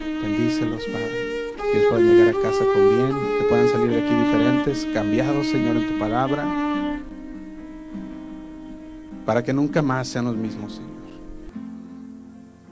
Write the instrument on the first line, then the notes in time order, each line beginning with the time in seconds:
viola
0.00 D#4
0.77 A#4
1.58 G#4
1.95 F4
2.32 G4
3.10 G#4
3.90 D4
4.68 D#4
6.25 D4
7.02 D#4